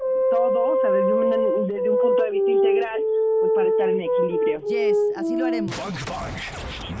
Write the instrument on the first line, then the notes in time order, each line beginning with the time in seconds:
horn
0.00 C5
1.74 B4
2.29 G4
2.90 A4
4.04 B4
4.30 A4
4.62 G#4
5.16 E4